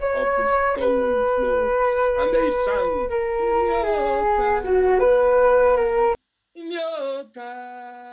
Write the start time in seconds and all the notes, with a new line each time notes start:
0.00 C#5
0.79 B4
3.09 A#4
3.83 G#4
4.63 F#4
4.99 B4
5.76 A#4